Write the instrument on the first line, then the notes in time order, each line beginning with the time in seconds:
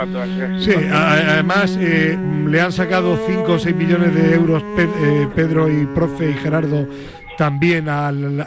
cello
0.00 F#3
2.77 A3
3.61 F#3
4.45 G#3
5.33 C#3